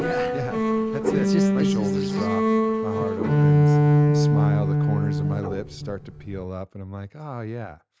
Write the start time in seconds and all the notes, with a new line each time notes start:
0.00 B3
0.51 A3
1.08 G3
2.17 A3
3.26 D3